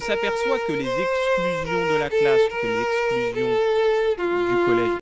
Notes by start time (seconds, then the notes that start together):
0.00 A#4
0.83 C5
1.64 A#4
2.10 A4
2.49 A#4
3.34 A4
4.17 F4